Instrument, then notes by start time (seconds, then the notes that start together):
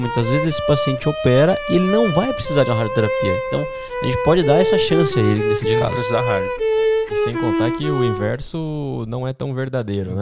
violin
0.00 A#4
0.23 C5
0.50 D5
1.01 D#5
1.49 D5
2.44 C5
3.89 B4
4.41 A4
4.89 G4
5.11 F#4
5.37 G#4
5.63 A4
5.87 B4
6.58 A4
7.09 G#4
7.33 E4
7.82 F#4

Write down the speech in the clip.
Muitas vezes esse paciente opera e ele não vai precisar de uma radioterapia. Então, a gente pode dar essa chance a ele nesses de casos. não precisar rádio. É, e sem contar que o inverso não é tão verdadeiro, né?